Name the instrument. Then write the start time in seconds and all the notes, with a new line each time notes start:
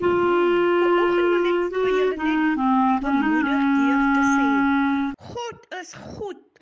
clarinet
0.00 F4
1.70 F#4
2.15 D#4
2.56 C4
3.01 C#4
3.21 D#4
3.42 C#4